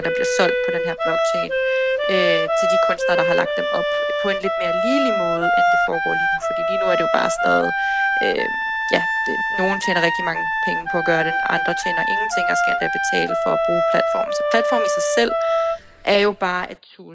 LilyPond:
\new Staff \with { instrumentName = "clarinet" } { \time 4/4 \tempo 4 = 122 b'2 e''4 c''4 | d''4 e''4 c''4 d''4~ | d''4 e''2 f''4 | g''4 e''2 f''8 g''8~ |
g''4 a''2. | ais''4 a''4 g''2 | a''4 f''4 g''4 e''4~ | e''4 d''2 e''4 | }